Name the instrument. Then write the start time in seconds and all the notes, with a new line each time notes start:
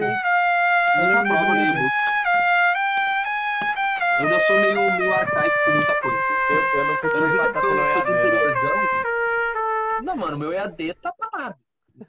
trumpet
0.00 F#5
0.24 F5
1.24 G5
1.75 G#5
2.25 F5
2.74 G5
3.24 G#5
3.76 G5
4.00 F5
4.23 D#5
4.74 F5
4.99 D#5
5.25 D5
6.01 C5
7.03 A#4
7.54 C5
8.04 D5
8.54 C5
9.03 A#4
9.54 A4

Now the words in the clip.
EAD. Nem pra um prova livro eu em leio EAD. e-book. Eu ainda sou meio, meio arcaico com muita coisa. Eu, eu não Eu precisei não sei se é porque eu pelo sou de EAD, não. interiorzão. Não, mano, meu EAD tá parado.